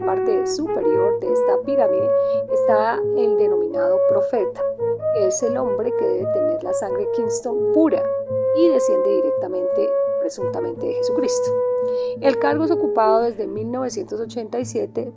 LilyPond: \new Staff \with { instrumentName = "horn" } { \time 4/4 \tempo 4 = 145 fis'4. gis'8 ais'4 b'4 | cis''2 c''4 gis'4~ | gis'4 cis''4. b'8 cis''8 ais'8 | dis''4 cis''8 b'8 ais'4 dis''4 |
cis''8 b'8 ais'4 gis'4 cis''4 | c''2. cis''4~ | cis''4 b'8 ais'8 b'2~ | b'4. ais'4 gis'4 g'8 | }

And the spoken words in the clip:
parte superior de esta pirámide está el denominado profeta, que es el hombre que debe tener la sangre Kingston pura y desciende directamente presuntamente de Jesucristo. El cargo es ocupado desde 1987